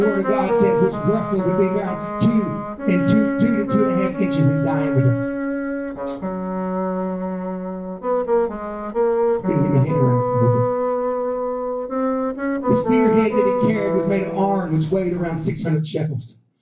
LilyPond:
\new Staff \with { instrumentName = "bassoon" } { \time 4/4 \tempo 4 = 131 cis'8 c'8 ais4 gis4 fis4 | gis2 cis'2 | c'4 cis'2.~ | cis'4 cis8 fis2~ fis8~ |
fis4. b8 ais8 gis4 ais8~ | ais8 fis4 b2~ b8~ | b2 c'4 cis'8 b8 | a4 b4 e2 | }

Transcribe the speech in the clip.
word of God says, which roughly would be around two and two, two to two and a half inches in diameter. I couldn't get my hand around it to. The spearhead that he carried was made of iron, which weighed around 600 shekels,